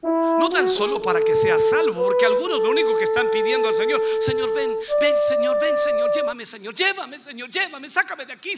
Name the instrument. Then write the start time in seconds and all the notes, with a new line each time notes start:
horn
0.03 E4
0.51 F#4
0.75 G#4
1.00 A4
1.95 B4
2.44 A4
4.88 D5